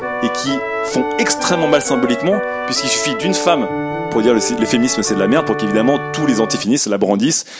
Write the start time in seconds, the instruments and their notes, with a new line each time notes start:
0.00 tuba B3, trombone F#4, horn B4, trumpet D5
0.45 tuba C#4, trombone E4, horn A4, trumpet E5
0.90 tuba D4, trombone D4, trumpet F#5
1.36 tuba B3, horn B4, trumpet G5
1.84 tuba A#3, trombone C#4, horn C#5, trumpet F#5
2.07 trumpet E5
2.29 tuba B3, trombone F#4, horn B4, trumpet D5
2.74 tuba C#4, trombone E4, horn A4, trumpet E5
3.20 tuba D4, trombone D4, trumpet F#5
3.69 tuba D3
3.90 tuba E3
4.15 tuba F#3
4.36 tuba G3
4.58 tuba A3, trumpet E5
4.84 trombone C#4
5.04 tuba D3, trombone F#4, trumpet D5
6.19 tuba D4
6.42 tuba C#4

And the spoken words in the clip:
et qui font extrêmement mal symboliquement, puisqu'il suffit d'une femme pour dire le, féminisme c'est de la merde, pour qu'évidemment tous les antiféministes la brandissent,